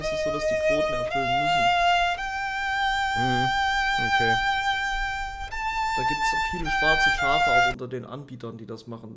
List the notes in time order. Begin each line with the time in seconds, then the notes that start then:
0.00 D#5
1.10 F5
2.17 G5
5.51 A5
6.65 G5
7.17 F5